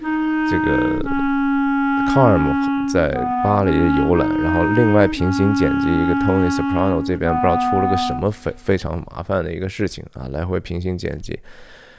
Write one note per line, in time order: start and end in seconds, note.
0.00 1.02 D#4
1.02 3.08 C#4
3.09 3.61 B3
3.61 4.11 C#4
4.11 5.14 D#4
5.15 7.21 C#4
7.21 8.24 B3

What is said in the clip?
这个。卡尔姆 在巴黎游览，然后另外平行剪辑一个 Tony Soprano 这边不知道出了个什么非非常麻烦的一个事情啊，来回平行剪辑，